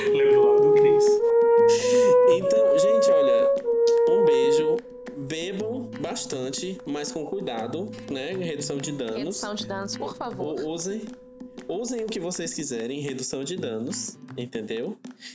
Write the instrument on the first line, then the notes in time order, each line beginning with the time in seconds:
horn
0.00 G#4
1.19 A#4
1.79 B4
2.40 C#5
3.63 A#4
4.81 B4